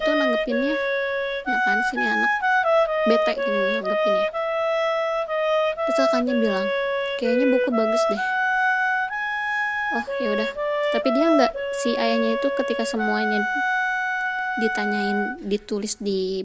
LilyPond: \new Staff \with { instrumentName = "clarinet" } { \time 4/4 \tempo 4 = 125 dis''4 cis''2 fis''4 | gis''4 fis''8 e''8 dis''4 cis''4 | dis''4 e''2 dis''4 | e''4 cis''2 b'4 |
e''4 fis''2 gis''4~ | gis''4 cis''4 d''4 e''4 | cis''2. fis''4~ | fis''1 | }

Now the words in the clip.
tuh nanggepinnya, ini apaan sih ini anak bete gitu nanggepinnya. Terus kakaknya bilang, kayaknya buku bagus deh. Oh ya udah. Tapi dia nggak si ayahnya itu ketika semuanya ditanyain ditulis di